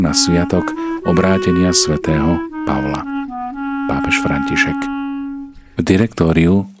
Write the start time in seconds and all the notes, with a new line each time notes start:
0.00 C#4
0.50 D#4
0.74 E4
1.01 F#4
2.01 E4
2.49 D#4
3.00 C#4
3.26 B3
3.51 C#4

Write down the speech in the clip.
na sviatok obrátenia svätého Pavla. Pápež František. V direktóriu